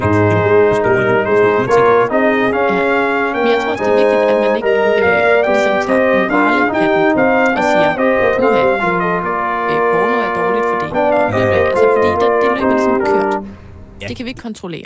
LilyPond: <<
  \new Staff \with { instrumentName = "trumpet" } { \time 4/4 \tempo 4 = 143 c''2 ais'4 c''4 | cis''4 dis''4 f''2 | g''4 gis''2 ais''4 | f''4 g''4 dis''4 f''4 |
g''4 f''4 g''4 dis''4 | f''4. dis''8 d''2~ | d''2 g''8 f''8 dis''4 | f''8 dis''8 d''4 c''4 ais'4 | }
  \new Staff \with { instrumentName = "horn" } { \time 4/4 gis'2 ais'4 gis'4 | ais'4 gis'2. | ais'4 c''2 dis''4 | d''2 c''4 ais'8 gis'8 |
g'4 c''4 d''4 c''4~ | c''4 ais'8 a'8 ais'2~ | ais'2 d''4 c''4~ | c''4 ais'4 g'2 | }
  \new Staff \with { instrumentName = "trombone" } { \time 4/4 dis'1 | f'4 dis'4 cis'2~ | cis'4 dis'2 ais'4~ | ais'4 g'2 f'4 |
dis'2 d'4 g'4 | c'4 f'2.~ | f'2 d'4 g'4 | f'2 dis'4 d'4 | }
  \new Staff \with { instrumentName = "tuba" } { \time 4/4 gis,4 gis4 g4 gis4 | ais4 c'4 cis'2 | ais4 gis2 g8 gis8 | ais4 b4 c'4 d'4 |
dis'4 c'4 b4 c'8 ais8 | a8 g8 f4 ais2~ | ais2 b4 c'8 ais8 | a4 ais4 c'4 g4 | }
>>